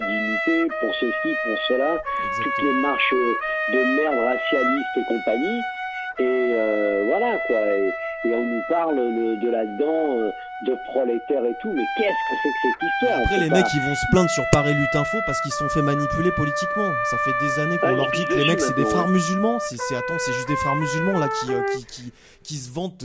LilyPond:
\new Staff \with { instrumentName = "trumpet" } { \time 4/4 \tempo 4 = 88 e''4 dis''2 cis''4~ | cis''4 dis''4 e''4 fis''4~ | fis''4 e''2.~ | e''4 fis''2.~ |
fis''4~ fis''16 g''8 a''4 g''4 fis''16~ | fis''8. e''2 d''4~ d''16~ | d''1~ | d''4 b'4 c''8 b'8 a'8 g'8 | }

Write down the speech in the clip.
dignité, pour ceci, pour cela, toutes les marches euh, de merde racialistes et compagnie. Et euh, voilà quoi. Et, et on nous parle de, de là-dedans euh, de prolétaires et tout. Mais qu'est-ce que c'est que cette Et histoire après, On les mecs, ils vont se plaindre sur Paris Lutte Info parce qu'ils se sont fait manipuler politiquement. Ça fait des années qu'on Ah, leur dit que les mecs, c'est des frères musulmans. C'est, attends, c'est juste des frères musulmans, là, qui, euh, qui, qui, qui se vantent